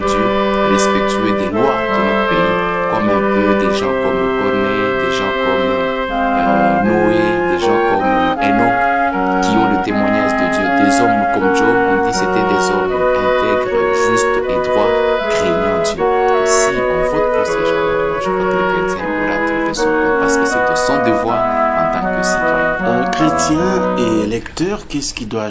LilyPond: <<
  \new Staff \with { instrumentName = "flute" } { \time 4/4 \tempo 4 = 79 d''2 e''4 d''4~ | d''4 e''2. | f''4 gis''4 g''4 f''4 | fis''4 dis''4 f''4 fis''4~ |
fis''4 dis''4 cis''4 dis''4 | e''4 fis''8 e''8 dis''4 cis''4~ | cis''4 b'4 cis''4 dis''4 | e''4 dis''4 cis''4 b'4 | }
  \new Staff \with { instrumentName = "oboe" } { \time 4/4 b'2 c''2 | b'4 c''2.~ | c''2 cis''8 dis''8 gis'4 | ais'4 gis'2 fis'4 |
ais'4 b'4 cis''4 b'4~ | b'4 cis''4. b'4. | ais'4 gis'4 fis'2 | e'4 fis'4. e'8 dis'4 | }
  \new Staff \with { instrumentName = "clarinet" } { \time 4/4 g'2 a'2 | g'1 | c'4 f'4. dis'8 cis'4~ | cis'4 c'4 cis'2 |
fis'1 | gis'4 fis'4. gis'16 a'16 gis'4 | fis'4 dis'8 e'8 dis'8 cis'8 b8 ais8 | b2 ais4 fis4 | }
  \new Staff \with { instrumentName = "bassoon" } { \time 4/4 g2 a8 g8 f4 | g4 c2 c'4 | gis8 g8 f4 ais8 c'8 cis'4 | fis4 gis4 cis'4 ais4 |
fis4 b4 ais4 b8 ais8 | gis4 ais4 b4 e4 | fis4 gis4 ais4 b4 | gis4 fis8 e8 fis8 e,8 b,4 | }
>>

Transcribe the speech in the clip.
Dieu, respectueux des lois de notre pays, comme un peu des gens comme Corneille, des gens comme euh, Noé, des gens comme Enoch, qui ont le témoignage de Dieu, des hommes comme Job, on dit c'était des hommes intègres, justes et droits, craignant Dieu. Et si on vote pour ces gens-là, moi je crois que le chrétien aura trouvé son compte parce que c'est de son devoir en tant que citoyen. Euh, chrétien et électeur, qu'est-ce qui doit